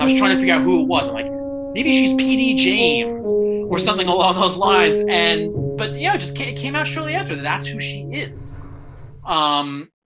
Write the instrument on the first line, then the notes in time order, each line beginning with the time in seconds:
tuba
0.00 C4
0.93 C#4
1.85 C4
2.77 A#3
3.22 G#3
3.69 F#3
4.62 G#3
5.56 C#3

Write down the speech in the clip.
I was trying to figure out who it was. I'm like, maybe she's P.D. James or something along those lines. And but yeah, just it came out shortly after. That's who she is. Um,